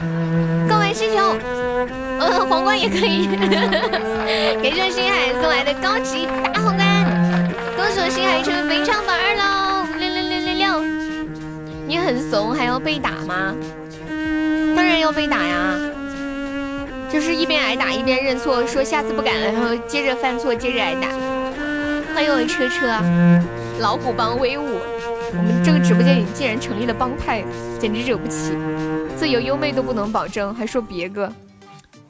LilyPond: \new Staff \with { instrumentName = "cello" } { \time 4/4 \tempo 4 = 64 e4 a8 b8 c'4 g4 | a4 b4 c'4 f4 | ais8 c'8 d'8 ais8 dis'2 | dis2. dis'4 |
d'4 cis'4 c'4. ais8 | a4 ais4 c'4 d'8 dis'8 | f'8 f8 ais,4 ais4 f4 | ais,2 dis4 c4 | }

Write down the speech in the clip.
各位师兄。嗯，皇冠也可以。感谢星海送来的高级大皇冠，恭喜我星海成为本场榜二喽！六六六六六，你很怂还要被打吗？当然要被打呀！就是一边挨打一边认错，说下次不敢了，然后接着犯错，接着挨打。欢迎我车车，老虎帮威武！我们这个直播间里竟然成立了帮派，简直惹不起！自由优美都不能保证，还说别个